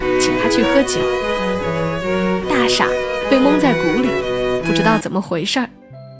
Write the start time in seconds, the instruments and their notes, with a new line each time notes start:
0.00 cello B2, viola D#4, violin F#4 B4
0.40 cello B3, viola E4, violin G#4
0.60 violin A#4 C#5
0.78 viola F#4, violin B4 D#5
1.02 cello A#3
1.20 cello G#3, viola G#4
1.38 cello F#3
1.61 cello E3, violin C#5
2.01 cello F#3, viola F#4, violin A#4
2.42 cello B2, violin B4 D#5
2.80 cello B3
3.00 cello A#3
3.23 cello G#3, viola G#4
3.42 cello F#3
3.61 cello E3, viola F#4, violin F#5
3.82 cello D#3
4.01 cello C#3, violin E5
4.21 cello B2, violin D#5
4.60 cello E3, viola E4, violin G#5
4.84 viola D#4